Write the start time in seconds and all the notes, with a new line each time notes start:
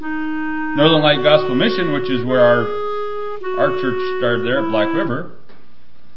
0.00 D#4
1.12 F#4
2.26 G#4
3.40 F#4
4.53 E4